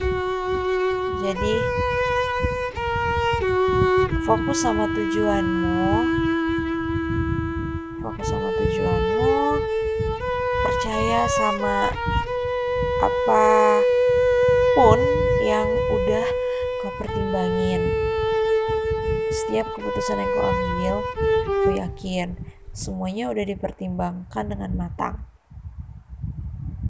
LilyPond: \new Staff \with { instrumentName = "violin" } { \time 4/4 \tempo 4 = 88 fis'2 b'2 | ais'4 fis'4 e'2~ | e'1 | a'2. b'4 |
cis''4 b'8 ais'8 b'2~ | b'1~ | b'4 a'2.~ | a'4 b'2 a'8 g'8 | }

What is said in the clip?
Jadi fokus sama tujuanmu. Fokus sama tujuanmu. Percaya sama apa pun yang udah kau pertimbangin. Setiap keputusan yang kau ambil aku yakin semuanya udah dipertimbangkan dengan matang.